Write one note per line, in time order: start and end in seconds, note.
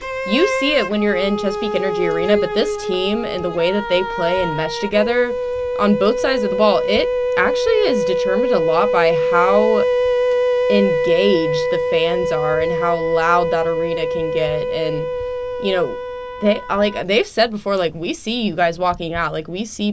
0.01 0.90 C5
0.91 3.57 G#4
3.57 4.92 A#4
4.94 17.03 B4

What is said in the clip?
you see it when you're in Chesapeake Energy Arena, but this team and the way that they play and mesh together on both sides of the ball, it actually is determined a lot by how engaged the fans are and how loud that arena can get and you know they like they've said before like we see you guys walking out like we see